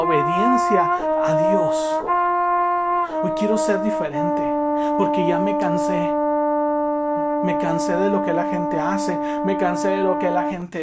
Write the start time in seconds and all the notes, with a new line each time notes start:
0.00 F4
1.00 D#4
2.06 F4
3.09 D#4
4.10 D4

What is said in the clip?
obediencia a Dios. Hoy quiero ser diferente porque ya me cansé me cansé de lo que la gente hace, me cansé de lo que la gente